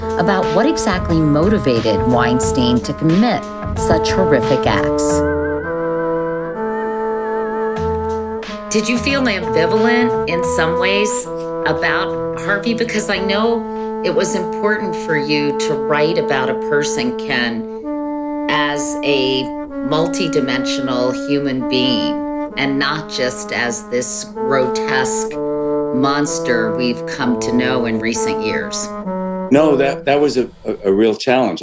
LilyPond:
\new Staff \with { instrumentName = "bassoon" } { \time 4/4 \tempo 4 = 64 a4 gis4 a4 gis4 | a4 d4 e4 a4~ | a4 gis4 a4 b4 | e2 a2~ |
a2. d'4~ | d'4 cis'2 d'4 | gis2 a4 d4 | e4 a,4 a8 gis8 fis8 e8 | }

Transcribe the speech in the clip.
about what exactly motivated Weinstein to commit such horrific acts. Did you feel ambivalent in some ways about Harvey? Because I know it was important for you to write about a person, Ken, as a multidimensional human being and not just as this grotesque monster we've come to know in recent years. No, that that was a, a, a, real challenge.